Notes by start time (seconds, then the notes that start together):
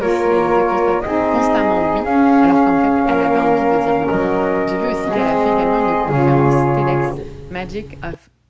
0.00 A#3 F4 A#4 C#5
1.00 C4 D#4 G#4 D#5
2.04 C#4 F5
3.05 A#3 A#4
4.08 F#3 D#5
5.09 G#3 C4 G#4
6.08 C#3 F4 C#5